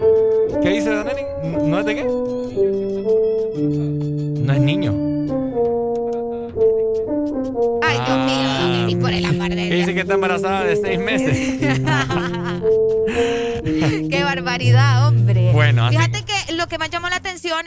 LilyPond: \new Staff \with { instrumentName = "tuba" } { \time 4/4 \tempo 4 = 119 a4 d'4 cis'4 d'4 | b4 g4 a4 d4~ | d4 d'4. c'8 ais4~ | ais4 a4 d'8 c'8 ais4 |
c'4 f2. | g4 gis8 ais8 c'4 c4 | f4 a4 ais4 dis4 | f4 ais,2. | }